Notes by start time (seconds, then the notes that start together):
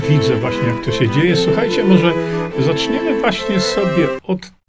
0.00 A3 C4 E4 A4
0.41 G#3 B3 B4
0.84 A3 C5
1.04 G3 B3 B4
1.26 F3 C4 A4
1.46 E3
1.65 D3 F4 B4
2.08 E3 E4 G#4
2.31 D4
2.50 A3 C4 E4 A4
3.32 A4 C5 E5
3.58 B3
3.77 C4 G4